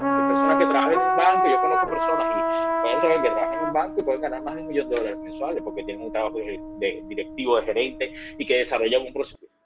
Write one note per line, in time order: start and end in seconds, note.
0.00 0.93 C#4
0.93 1.87 F#4
1.87 3.74 E4
3.74 9.35 D#4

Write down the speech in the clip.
hay personas que trabajan en un banco, yo conozco personas y pueden saber que trabajan en un banco y pueden ganar más de un millón de dólares mensuales porque tienen un trabajo de, directivo, de gerente y que desarrollan un proceso.